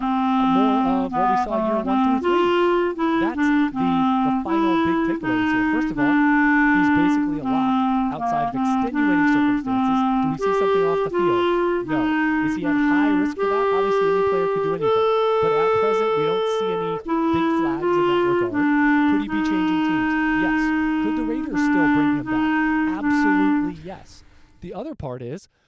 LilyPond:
\new Staff \with { instrumentName = "clarinet" } { \time 4/4 \tempo 4 = 81 c'4. b8 a8 c'8 f'4 | e'8 d'8 c'4 e'4 dis'4 | d'2 c'4 ais8 c'8 | d'4 c'4 g'4 f'4 |
dis'4 d'4 g'2 | a'2. e'4 | f'4 d'4 dis'2~ | dis'4 d'4 dis'4 d'4 | }